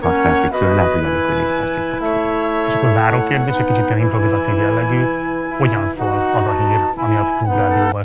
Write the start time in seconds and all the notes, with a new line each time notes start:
0.00 A#3 C#4 C#5 F#5
0.50 B3 F#4 B4 D#5
0.98 E3 E4 G#5
1.99 A3 C#5 E5
2.96 F#5
3.46 B3 D#4 B4
3.96 E3 E4 G#5
5.49 E4
5.95 D#4 F#4 F#5
6.46 A5
6.93 E4 G#5
7.45 B3 D#4 F#5
7.68 A4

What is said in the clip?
6 percig szól, lehet, hogy elég, hogy 4 percig fog szólni. És akkor záró kérdés, egy kicsit ilyen improvizatív jellegű, hogyan szól az a hír, ami a Klubrádióval